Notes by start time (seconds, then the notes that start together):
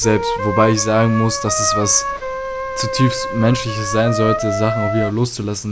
0.02 A#4
0.37 C5
0.74 C#5
1.45 D#5
1.81 C#5
2.20 C5
3.65 C#5
4.02 D#5
4.37 E5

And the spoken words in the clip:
selbst? Wobei ich sagen muss, dass es was zutiefst Menschliches sein sollte, Sachen auch wieder loszulassen,